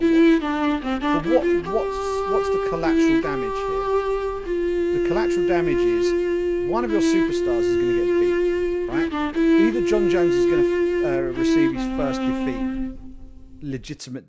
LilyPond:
\new Staff \with { instrumentName = "viola" } { \time 4/4 \tempo 4 = 148 e'4 d'4 c'8 d'8 e'8 f'8 | g'2. e'4 | g'2. f'4~ | f'1~ |
f'4 e'4 f'2~ | f'2 e'8 d'8 e'4 | f'1 | e'4 c'2. | }